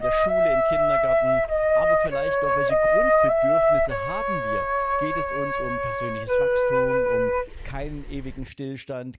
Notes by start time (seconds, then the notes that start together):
0.00 D#5
0.27 E5
1.48 D#5
2.10 C#5
2.69 D#5
3.28 E5
3.88 C#5
6.27 B4